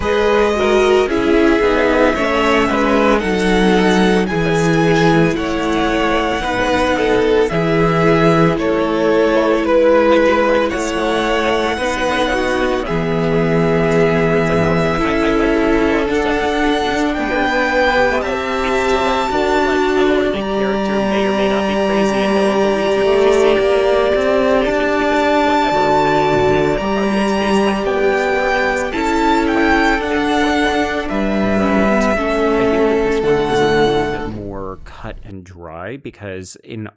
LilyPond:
<<
  \new Staff \with { instrumentName = "violin" } { \time 4/4 \tempo 4 = 56 dis''4 e''2 fis''4 | gis''4 fis''2 e''4 | cis''4 b'4 fis''2 | e''2. fis''4 |
g''4 a''2 ais''4~ | ais''2. a''4~ | a''4 ais''4 g''4 a''8 g''8 | fis''4 e''2 fis''4 | }
  \new Staff \with { instrumentName = "violin" } { \time 4/4 b'8 ais'8 gis'4 cis''8 b'8 a'4 | gis'4 cis''4 b'8 a'8 gis'4 | a'4 b'4 cis''4 b'8 fis'8 | gis'2 a'2 |
b'4 e''4 d''2~ | d''1~ | d''2. a'4~ | a'4 b'4 a'2 | }
  \new Staff \with { instrumentName = "viola" } { \time 4/4 gis'8 fis'8 e'8 dis'8 cis'4 dis'4 | e'2 dis'4 e'4~ | e'2. dis'4 | b2 e'4 d'4~ |
d'8. g'4~ g'16 fis'4 g'4~ | g'1 | fis'4 g'2 e'4 | d'4. cis'16 b16 cis'4 a4 | }
  \new Staff \with { instrumentName = "cello" } { \time 4/4 gis4 cis'8 b8 a8 gis8 fis4 | e4 a4 b4 e4 | a4 gis4 a4 b4 | e2 cis'4 d'4 |
b4 c'4 d'4 g4~ | g4. a8 ais8 c'8 d'4 | d4 g4 b4 cis'4 | d'4 g4 a4 d4 | }
>>